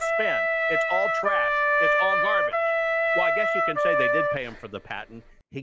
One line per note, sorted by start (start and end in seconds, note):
0.00 1.24 E5
1.24 2.50 D5
2.51 3.75 E5
3.75 4.38 D5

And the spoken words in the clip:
spin. It's all trash. It's all garbage. Well, I guess you can say they did pay him for the patent. He